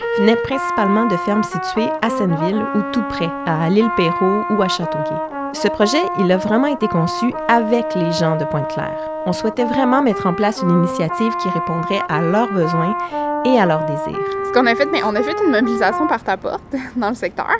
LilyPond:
\new Staff \with { instrumentName = "trombone" } { \time 4/4 \tempo 4 = 119 ais'4 f'2 fis'8 dis'8 | c'8 cis'16 dis'16 cis'2~ cis'8 f'8~ | f'4. dis'4 cis'8 dis'8 f'8~ | f'8 dis'4 f'4 dis'4.~ |
dis'2. d'4 | g'4 c'4 f'2 | g'4 f'4 d'4 dis'4 | g'2 gis'4 g'8 f'8 | }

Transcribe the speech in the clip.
venaient principalement de fermes situées à Senneville ou tout près, à l'île Perrault ou à Châteauguay. Ce projet, il a vraiment été conçu avec les gens de Pointe-Claire. On souhaitait vraiment mettre en place une initiative qui répondrait à leurs besoins et à leurs désirs. Ce qu'on a fait, mais on a fait une mobilisation par ta porte dans le secteur.